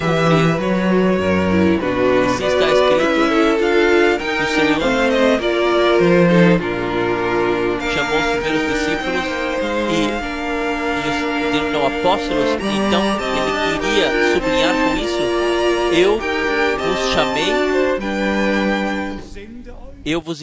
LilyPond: <<
  \new Staff \with { instrumentName = "violin" } { \time 4/4 \tempo 4 = 100 e''4 cis''2 b'4 | d''4 e''4 f''4 g''4 | f''8 dis''8 d''4 c''4 ais'4~ | ais'4 f''4 g''2 |
f''1~ | f''4 ais''4 a''4 g''4 | a''4 ais''2 g''4 | a''2 g''2 | }
  \new Staff \with { instrumentName = "violin" } { \time 4/4 b'2 ais'4 fis'4 | b'4. a'4. ais'4 | c''4 ais'4. a'8 f'4~ | f'4 ais'2 c''4~ |
c''4 ais'2.~ | ais'8 c''8 d''4 dis''4 ais'4 | c''4 d''2 ais'4 | dis''4 d''8 c''8 b'2 | }
  \new Staff \with { instrumentName = "viola" } { \time 4/4 g'4 fis'4. e'8 d'4 | fis'4 e'4 f'4 dis'8 d'8 | c'4 f'4. dis'8 d'4~ | d'2 dis'2~ |
dis'4 d'2.~ | d'4 g'2~ g'8 f'8 | dis'4 f'2 g'4~ | g'4 fis'4 d'2 | }
  \new Staff \with { instrumentName = "cello" } { \time 4/4 e4 fis4 fis,4 b,4 | b4 cis'4 d'4 dis'4 | a4 ais4 f4 ais,4~ | ais,4 ais4 dis'8 d'8 c'8 ais8 |
gis4 ais2.~ | ais8 a8 g4 c'8 d'8 dis'8 d'8 | c'4 ais2 dis'8 d'8 | c'4 d'4 g2 | }
>>